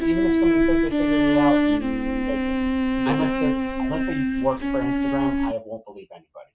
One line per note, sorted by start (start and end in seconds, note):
0.00 0.91 E4
0.91 1.80 D4
1.80 4.57 C4
4.61 5.51 C#4